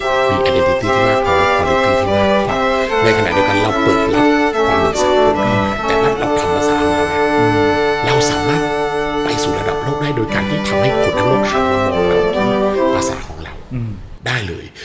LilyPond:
<<
  \new Staff \with { instrumentName = "violin" } { \time 4/4 \tempo 4 = 146 e''4 c''4 e''4 f''4 | e''4 d''4 e''4 fis''4 | g''4 e''4 fis''4 e''4 | d''4 e''2 fis''4~ |
fis''1~ | fis''1~ | fis''4 d''2. | e''4 d''2 c''4 | }
  \new Staff \with { instrumentName = "viola" } { \time 4/4 g'2 c''4 d''4 | c''4 b'4 c''2 | b'4 a'2~ a'8 g'8 | fis'4 b'4 a'2~ |
a'1~ | a'1~ | a'4 b'2 g'4~ | g'4 a'4 g'2 | }
  \new Staff \with { instrumentName = "saxophone" } { \time 4/4 c'2 g'2~ | g'2. a'4 | d'4 e'4 d'4 cis'4 | d'2 cis'4 d'4~ |
d'1~ | d'1~ | d'2 g'4 d'4 | c'4. b16 a16 b4 e'4 | }
  \new Staff \with { instrumentName = "bassoon" } { \time 4/4 c2 c'4 b4 | c'4 g4 c'4 a4 | b4 cis'4 d'4 a4 | b8 a8 g4 a4 d4~ |
d1~ | d1~ | d4 g4. a8 b8 g8 | c'4 f4 g4 c4 | }
>>